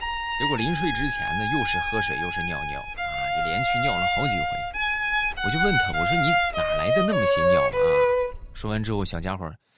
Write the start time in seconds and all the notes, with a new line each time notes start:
0.00 A#5
0.57 G#5
2.97 F5
4.73 G#5
5.37 F#5
5.93 F5
6.53 D#5
7.12 C#5
7.72 B4